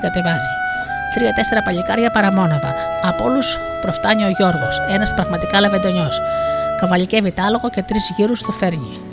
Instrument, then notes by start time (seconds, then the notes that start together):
clarinet
0.00 F#5
0.87 G5
1.74 E5
4.33 F#5
5.21 D#5
6.07 E5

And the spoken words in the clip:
κατεβάζει. Τρία-τέσσερα παλικάρια παραμόναβαν. Από όλους προφτάνει ο Γιώργος, ένας πραγματικά λεβεντονιός. Καβαλικεύει τ' άλογο και τρεις γύρους το φέρνει.